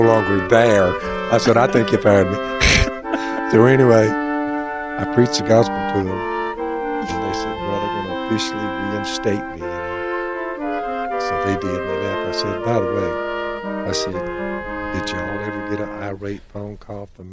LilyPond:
<<
  \new Staff \with { instrumentName = "flute" } { \time 4/4 \tempo 4 = 119 d''1 | e''2 g''2 | fis''2. g''4 | ais''4 g''2 a''4 |
g''2. c''4~ | c''4 f''2 dis''4~ | dis''4 d''2 dis''4 | c''1 | }
  \new Staff \with { instrumentName = "oboe" } { \time 4/4 a'4 b'4 c''4 b'4 | c''2 a'2~ | a'2. ais'4 | d''4 c''2.~ |
c''2. a'4~ | a'4 b'8 c''8 d''4 c''4~ | c''4 ais'2. | gis'1 | }
  \new Staff \with { instrumentName = "clarinet" } { \time 4/4 fis'4. g'8 a'4 g'4~ | g'2 e'2 | d'1 | f'4 e'8 d'8 e'4 f'4 |
e'2. f'4~ | f'4 gis'4 g'2 | f'2. dis'8 g'8 | f'4 dis'2. | }
  \new Staff \with { instrumentName = "bassoon" } { \time 4/4 d'8 cis'8 b4 fis4 g4 | c'2 cis'2 | d'2 d4 g4 | a4 ais4 a4 f4 |
c'2. f'4~ | f'8 e'8 d'8 c'8 b4 c'8 ais8 | a4 ais4 gis4 g8 dis8 | f8 g8 gis2. | }
>>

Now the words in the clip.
longer there. I said, I think you fired me. so anyway, I preached the gospel to them, and they said, well, they're going to officially reinstate me, you know. So they did, and they left. I said, by the way, I said, did y'all ever get an irate phone call from